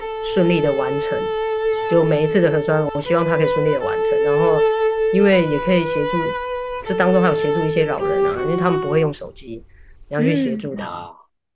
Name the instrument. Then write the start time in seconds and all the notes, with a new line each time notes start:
violin
0.00 A4
3.04 B4
3.79 A4
5.31 B4
6.85 A4
7.98 G4
8.36 F#4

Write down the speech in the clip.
顺利的完成，就每一次的核酸，我希望他可以顺利的完成。然后，因为也可以协助，这当中还有协助一些老人啊，因为他们不会用手机，你要去协助他。